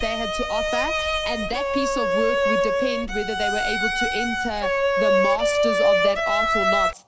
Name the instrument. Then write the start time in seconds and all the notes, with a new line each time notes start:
violin
0.00 D#5
1.53 C#5
3.08 F#5
4.61 C#5
5.39 D5
6.15 E5